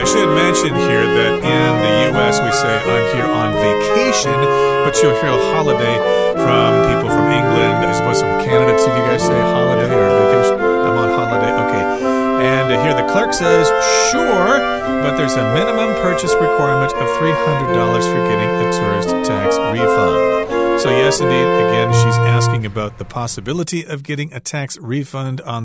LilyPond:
<<
  \new Staff \with { instrumentName = "clarinet" } { \time 4/4 \tempo 4 = 85 gis'4 cis''4 dis''4 f''4 | dis''2 cis''2 | d''4 e''4 f''2 | e''4 d''4 e''4 f''4~ |
f''4 e''4. f''16 g''16 f''4~ | f''4 e''2 f''4 | cis''4 c''2 dis''4 | f''8 dis''8 cis''4 c''4 ais'4 | }
  \new Staff \with { instrumentName = "violin" } { \time 4/4 dis'4 gis'4 ais'8 c''8 cis''4~ | cis''4 c''4 gis'4 a'4~ | a'4 g'4 f'8 g'8 a'4~ | a'2 g'4 f'4 |
g'2. c''4 | d''4 c''2. | ais'4 a'2~ a'8 ais'8 | c''4 f'8 g'8 a'4 ais'4 | }
  \new Staff \with { instrumentName = "trombone" } { \time 4/4 c'4 cis'4 fis4 gis8 gis'8 | ais'8 fis'8 dis'8 gis'16 fis'16 f'4 e'4 | a8 b8 cis'4 d'2 | c'4 a4 b4 c'4 |
d'4 c'4 d'4 a'4 | g'2. f'4~ | f'2. dis'8 cis'8 | c'4 cis'8 dis'8 f'2 | }
  \new Staff \with { instrumentName = "tuba" } { \time 4/4 fis4 f4 dis4 cis4 | fis8 dis8 gis4 cis4 a8 g8 | fis4 e4 d8 e8 f8 g8 | a4 f4 g4 a4 |
b4 c'4 b4 a4 | b4 c'4 ais4 a4 | ais4 f2 c'8 ais8 | a4 ais4 f4 ais,4 | }
>>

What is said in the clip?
I should mention here that in the U.S., we say, I'm here on vacation, but you'll hear a holiday from people from England, I suppose from Canada too. Do you guys mm, say holiday yeah, or yeah, vacation? yeah, I'm on holiday. Okay. And here the clerk says, sure, but there's a minimum purchase requirement of $300 for getting a tourist tax refund. So, yes, indeed, again, she's asking about the possibility of getting a tax refund on